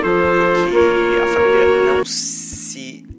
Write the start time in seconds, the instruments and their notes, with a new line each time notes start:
0.00 bassoon F3, viola F4, clarinet A4, trumpet C5
0.72 bassoon A#3, clarinet A#4, trumpet C#5
1.40 viola F#4